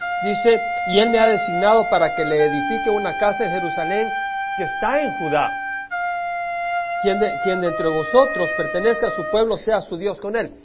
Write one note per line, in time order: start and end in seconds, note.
0.00 2.35 F5
2.37 5.90 G5
5.90 7.65 F5
7.65 9.41 D#5